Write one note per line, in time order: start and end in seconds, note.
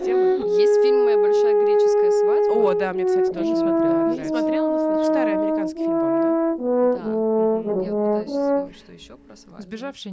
0.00 0.39 F#4
0.39 2.90 G#4
2.90 3.32 F#4
3.35 4.18 E4
4.19 5.75 D#4
5.75 6.57 E4
6.57 6.99 B3
7.01 7.63 A3
7.63 7.72 G#3
7.72 7.83 F#3
7.83 8.25 G#3
8.26 8.68 C#4